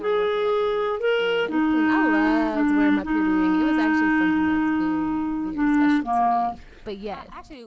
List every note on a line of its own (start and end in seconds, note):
0.00 0.99 G#4
0.99 1.49 A#4
1.49 2.50 D#4
2.51 3.02 D4
3.03 5.53 D#4
5.53 6.03 D4
6.03 6.53 A#3